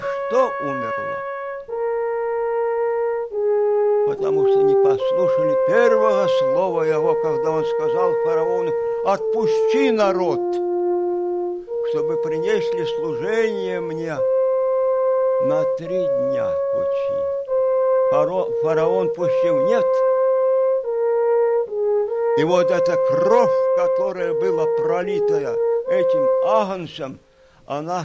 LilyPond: \new Staff \with { instrumentName = "horn" } { \time 4/4 \tempo 4 = 72 cis''2 ais'2 | gis'4 g'4 c''2 | ais'2. a'4 | f'2 ais'2~ |
ais'4 c''2 cis''4~ | cis''4 c''4 ais'4 c''4~ | c''4 ais'4 gis'8 ais'8 c''4~ | c''4 ais'4 gis'8 ais'8 c''4 | }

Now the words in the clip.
что умерло? Потому что не послушали первого слова его, когда он сказал фараону, отпусти народ, чтобы принесли служение мне на три дня пути. Фараон пустил, нет– и вот эта кровь, которая была пролитая этим агнцем, она